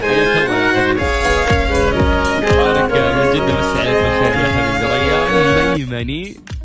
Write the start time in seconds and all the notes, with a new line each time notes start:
0.00 G#3 D#4 C5 G#5
0.25 F4
0.45 D#4 F#4 A#4 F#5
0.73 C5
0.94 C#4 G#4 C#5 F5
1.23 B3
1.44 A#3 C#4
1.68 G#3 B4
1.90 F#3 A#4 D#5
2.40 G#3 C4 G#4
2.65 F#4
2.88 A#3 C#4 F4 C#5
3.13 G#3
3.36 F#3 A#4 D#5
3.84 G#3 C4 G#4
4.32 C#3 C#4 F5
4.80 C#4 G#4 C#5
5.03 B3
5.26 A#3 C#4 F#5